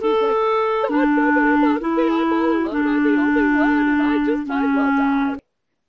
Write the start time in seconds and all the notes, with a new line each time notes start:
0.00 A4
0.89 D4
1.80 E4
2.70 D4
4.46 C#4